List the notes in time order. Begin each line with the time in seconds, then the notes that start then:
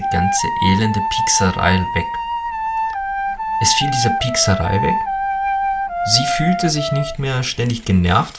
0.00 G5
0.38 A#5
0.82 A5
1.45 A#5
2.51 A5
2.93 G5
3.37 A5
3.80 G5
4.20 E5
4.63 A5
5.05 G5
5.88 F5
6.74 E5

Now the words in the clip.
ganze elende Piekserei weg. Es fiel diese Piekserei weg. Sie fühlte sich nicht mehr ständig genervt